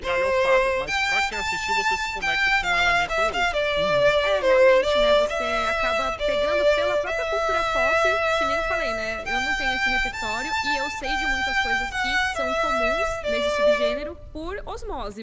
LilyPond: \new Staff \with { instrumentName = "violin" } { \time 4/4 \tempo 4 = 136 c''2 g''4 a''4~ | a''4 g''4 f''4 e''8 f''8 | d''2 c''4 d''4 | e''2 d''2 |
e''1~ | e''4 g''2 a''4~ | a''4 g''2 fis''4 | e''2 d''2 | }